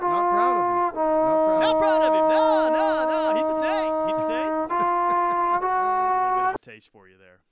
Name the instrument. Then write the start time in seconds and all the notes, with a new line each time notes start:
trombone
0.00 F4
0.94 D#4
4.69 F4
5.61 F#4